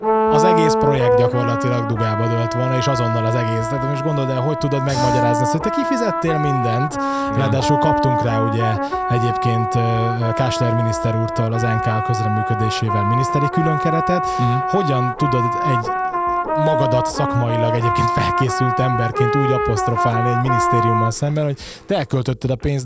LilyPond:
\new Staff \with { instrumentName = "trombone" } { \time 4/4 \tempo 4 = 91 a4. b8 cis'4 e'4~ | e'2.~ e'8 d'8~ | d'8 e'4 fis'4 cis'4 d'8~ | d'8 cis'8 fis'16 cis'16 fis'2 e'8~ |
e'4. fis'2 f'8~ | f'8 fis'2~ fis'8 f'4 | fis'8 f'8 dis'4 cis'8 dis'8 f'4 | fis'4 gis'4 fis'16 f'16 fis'8 f'4 | }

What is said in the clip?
az egész projekt gyakorlatilag dugába dölt volna, és azonnal az egész. Tehát most gondold el, hogy tudod megmagyarázni ezt, hogy te kifizettél mindent, Igen. ráadásul kaptunk rá ugye egyébként Kásler miniszter úrtól az NK közreműködésével miniszteri különkeretet. Mhm. Hogyan tudod egy magadat szakmailag egyébként felkészült emberként úgy apostrofálni egy minisztériummal szemben, hogy te elköltötted a pénzt,